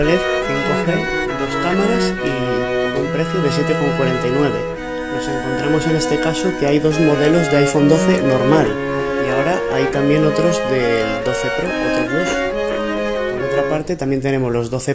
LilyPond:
<<
  \new Staff \with { instrumentName = "violin" } { \time 4/4 \tempo 4 = 139 dis''4 e''4 fis''4 e''4~ | e''4 dis''2 e''4~ | e''2. fis''4~ | fis''1 |
gis''8 fis''8 f''4 dis''2 | cis''2. dis''4~ | dis''4 f''4 fis''4 gis''4 | f''4 dis''2 cis''4 | }
  \new Staff \with { instrumentName = "horn" } { \time 4/4 b'2.~ b'8 ais'16 gis'16 | ais'4 b'2.~ | b'1~ | b'1 |
dis''4. cis''4. c''4 | gis'2 ais'4 c''4~ | c''4 cis''2 dis''4 | cis''2 c''4 gis'4 | }
  \new Staff \with { instrumentName = "cello" } { \time 4/4 fis'4 gis'4 fis'4 gis'8 e'8 | cis'8 fis'2~ fis'8 gis'4~ | gis'2. dis'4~ | dis'1 |
gis'2 ais'4 gis'8 fis'8 | f'2~ f'8 g'8 gis'4~ | gis'2 ais'4 dis'4 | f'8 fis'8 gis'8 dis'8 gis'8 fis'8 f'4 | }
  \new Staff \with { instrumentName = "cello" } { \time 4/4 b8 ais8 gis8 fis8 e8 dis8 cis4 | fis4 b,2 e4~ | e2. b4~ | b1 |
c'4 cis'4 fis4 gis4 | cis4 cis'8 c'8 ais4 gis4~ | gis4 cis'8 c'8 ais4 c'4 | cis'4 gis2 cis4 | }
>>